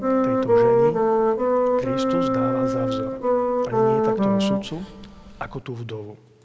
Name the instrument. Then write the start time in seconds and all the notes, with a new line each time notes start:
bassoon
0.00 C4
0.46 A#3
0.92 A3
1.36 B3
1.82 C4
3.20 B3
3.70 A3
4.16 G3